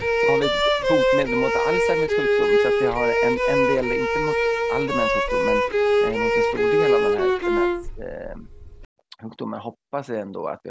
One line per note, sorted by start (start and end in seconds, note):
0.00 0.41 A#4
0.41 0.82 D5
0.82 1.24 C5
1.26 2.08 A#4
2.08 2.92 G#4
2.95 3.36 A#4
3.36 3.78 B4
3.82 4.87 A#4
4.87 5.28 C#5
5.28 5.70 B4
5.71 6.13 G#4
6.13 6.55 A#4
6.56 7.18 G#4
7.18 7.39 F#4
7.42 7.84 F4